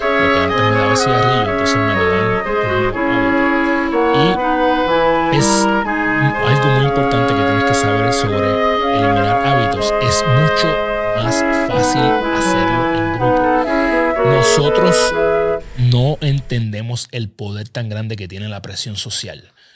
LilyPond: <<
  \new Staff \with { instrumentName = "flute" } { \time 4/4 \tempo 4 = 123 e''4 gis''4 fis''4 e''4 | dis''2 cis''2 | fis''2 gis''4 ais''4 | gis''2 f''2~ |
f''4 dis''4 f''2 | dis''2. e''4 | fis''4 gis''2 fis''4 | e''2 dis''4 e''4 | }
  \new Staff \with { instrumentName = "oboe" } { \time 4/4 cis''4 dis''8 cis''8 dis''4 cis''4~ | cis''4 c''4 gis'2 | cis''4 b'2 ais'4 | gis'4 c''4 cis''2~ |
cis''4 dis''4. cis''16 c''16 cis''4 | c''2. gis'4 | b'2.~ b'8 a'8 | gis'4 cis''4 b'2 | }
  \new Staff \with { instrumentName = "clarinet" } { \time 4/4 gis'1 | a'4 gis'8 fis'8 e'2~ | e'4 dis'4 e'2 | dis'4 gis'2.~ |
gis'1~ | gis'2. e'4 | dis'4 e'2 dis'4 | e'4 fis'8 gis'8 a'4 gis'4 | }
  \new Staff \with { instrumentName = "bassoon" } { \time 4/4 cis'4 c'2 cis'4 | fis4 gis4 cis'2 | ais4 b4 e4 g4 | gis2 cis'2~ |
cis'4 c'4 cis'4 cis4 | gis2. cis'4 | b8 a8 gis8 fis8 e4 b4 | cis'8 b8 ais4 b4 e4 | }
>>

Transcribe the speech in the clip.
lo que antes me daba el cigarrillo, entonces me lo dan estos nuevos hábitos. Y es algo muy importante que tienes que saber sobre eliminar hábitos. Es mucho más fácil hacerlo en grupo. Nosotros no entendemos el poder tan grande que tiene la presión social.